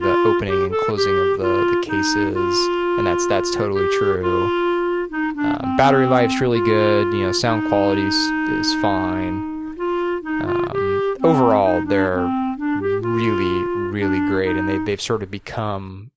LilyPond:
\new Staff \with { instrumentName = "clarinet" } { \time 4/4 \tempo 4 = 129 f'4 g'8 a'8 g'4 f'4 | dis'4 f'2. | g'4 f'2 dis'8 d'8 | c'2 f'2 |
dis'1~ | dis'4 f'4 dis'8 f'8 g'4 | c'4 dis'8 d'8 c'4 d'8 g'8 | f'2 d'4 dis'4 | }